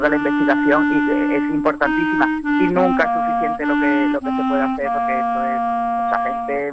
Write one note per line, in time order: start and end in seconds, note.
0.00 1.78 D4
1.81 2.41 D#4
2.41 2.71 D4
2.72 3.00 C4
3.00 3.58 A#3
3.58 4.18 D4
4.19 4.79 C4
4.81 6.61 A#3